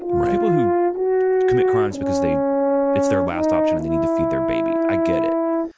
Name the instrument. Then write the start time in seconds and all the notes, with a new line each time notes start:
horn
0.00 F4
0.94 F#4
1.91 C#4
3.32 D#4
3.79 E4